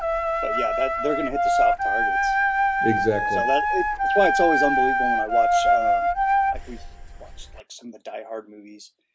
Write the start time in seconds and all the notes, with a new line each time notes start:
0.00 E5
1.32 F5
1.78 G5
3.09 G#5
3.98 G5
5.27 F5
6.14 G5